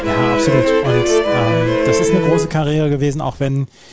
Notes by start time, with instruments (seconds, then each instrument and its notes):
0.00 cello G#3, viola E4, violin B4 E5
0.43 cello A3, violin C5
0.64 cello C4, violin A4
0.84 cello B3, viola F4, violin G#4 D5
1.05 cello A3, violin A4
1.23 cello G#3, viola E4, violin B4
1.50 cello E3
1.66 cello A3, violin C5
1.86 violin A4
2.07 cello E3, violin B4
2.28 violin G#4